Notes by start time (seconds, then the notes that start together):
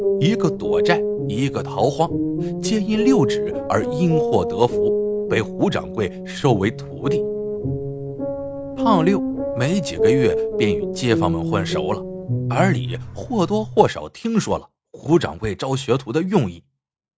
0.00 G3
0.62 G#3
1.18 C#3
2.10 D#3
2.36 F3
2.63 F#3
2.93 G#3
3.52 C#4
3.80 B3
4.09 A#3
4.69 G#3
5.28 F#3
6.43 C#3
7.02 G#3
7.63 C#3
8.18 C#4
8.76 C4
9.37 C#4
9.97 A3
10.51 G#3
10.79 F#3
11.09 E3
11.70 F#3
12.28 B2